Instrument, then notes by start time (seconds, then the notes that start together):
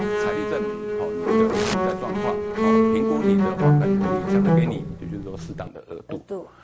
double bass
0.00 G#3
1.29 A3
1.52 G#3
1.71 F#3
2.13 G#3
2.56 A3
3.20 G3
3.39 F#3
3.60 D3
3.81 G3
4.04 F#3
4.27 G3
4.45 E3